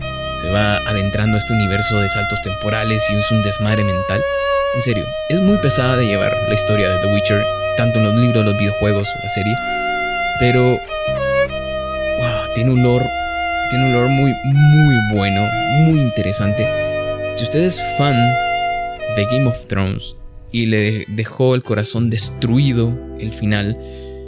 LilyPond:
\new Staff \with { instrumentName = "violin" } { \time 4/4 \tempo 4 = 98 dis''2 f''2 | dis''2 cis''2 | dis''1~ | dis''2~ dis''8. f''4~ f''16~ |
f''4.~ f''16 dis''8 cis''8 dis''4~ dis''16~ | dis''8. f''2. fis''16~ | fis''8. f''4~ f''16 dis''2~ | dis''4 f''2 dis''4 | }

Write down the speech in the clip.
se va adentrando a este universo de saltos temporales y es un desmadre mental. En serio, es muy pesada de llevar la historia de The Witcher, tanto en los libros, los videojuegos o la serie, pero wow, tiene un lore, tiene un lore muy, muy bueno, muy interesante. Si usted es fan de Game of Thrones y le dejó el corazón destruido el final,